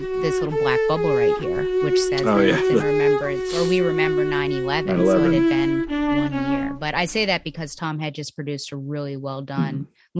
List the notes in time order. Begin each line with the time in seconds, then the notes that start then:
0.00 F#4
0.51 A4
0.95 G#4
1.41 F#4
2.33 E4
2.54 F#4
2.79 G#4
3.23 F#4
4.96 E4
5.88 D4
6.31 C#4